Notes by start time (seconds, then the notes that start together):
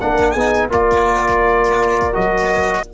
0.00 A#3 D4 A#4 F#5
0.31 B3 G#4 G#5
0.38 D#4
0.69 A#3 F4 A#4 D5
2.12 F#3 F#4 D#5